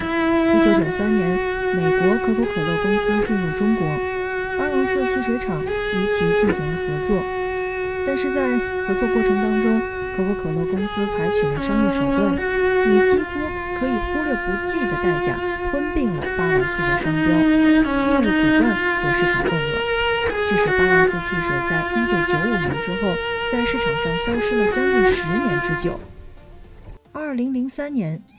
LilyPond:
\new Staff \with { instrumentName = "cello" } { \time 4/4 \tempo 4 = 74 e'4 fis'2 gis'4 | fis'2. gis'4 | fis'1~ | fis'4~ fis'16 gis'4 cis'4 fis'8.~ |
fis'16 f'2.~ f'8. | fis'8 f'8 dis'4 cis'8 dis'8 f'4 | ais'4 gis'8 fis'8 f'2 | ais'2 gis'8 fis'8 f'4 | }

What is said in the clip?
一九九三年，美国可口可乐公司进入中国，八王寺汽水厂与其进行了合作，但是在合作过程当中，可口可乐公司采取了商业手段。以几乎可以忽略不计的代价吞并了八王寺的商标、业务骨干和市场份额，致使八王寺汽水在一九九五年之后在市场上消失了将近十年之久。二零零三年，